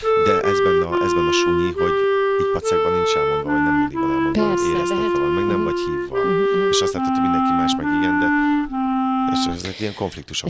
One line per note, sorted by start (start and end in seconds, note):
0.02 0.42 A4
0.42 0.85 G4
0.89 1.74 F4
1.74 2.61 G4
2.61 3.45 A4
3.45 3.88 D4
3.92 4.35 E4
4.35 6.09 F4
6.11 6.94 G4
6.94 7.80 C4
7.80 8.67 D4
8.68 9.55 C4